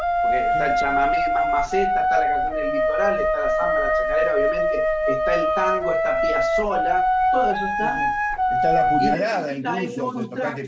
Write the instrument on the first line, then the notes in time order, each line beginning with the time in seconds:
flute
0.00 F5
1.68 F#5
2.50 D#5
5.80 E5
6.69 F#5
7.52 G#5
8.36 F#5